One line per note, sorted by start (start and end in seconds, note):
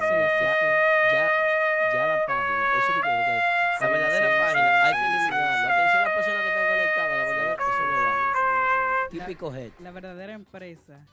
0.00 2.28 D#5
2.28 3.02 C#5
3.02 3.78 F5
3.80 4.54 D#5
4.54 4.92 F5
4.92 5.30 G#5
5.31 5.69 F#5
5.69 6.05 F5
6.05 7.57 D#5
7.58 8.34 C#5
8.34 9.10 C5